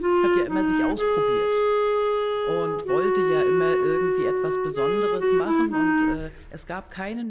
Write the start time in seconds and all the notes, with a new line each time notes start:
0.00 F4
0.46 D#4
0.96 G#4
2.85 F#4
4.73 G#4
5.18 F#4
5.44 E4
5.68 D#4